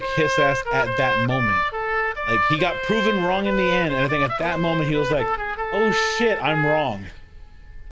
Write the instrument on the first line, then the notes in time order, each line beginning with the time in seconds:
oboe
0.00 C5
0.65 A#4
0.85 C5
1.29 D5
1.72 A4
2.15 D5
2.58 C5
3.44 B4
3.88 C5
4.08 D5
4.28 E5
4.39 B3
4.49 C5
4.93 B4
5.18 A4
5.37 G#4
5.56 A4
6.44 G#4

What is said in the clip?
kiss ass at that moment. Like he got proven wrong in the end, and I think at that moment he was like, "Oh shit, I'm wrong."